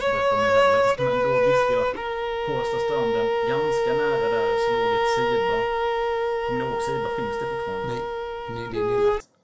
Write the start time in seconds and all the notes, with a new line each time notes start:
0.00 C#5
0.97 B4
1.96 A#4
8.73 G#4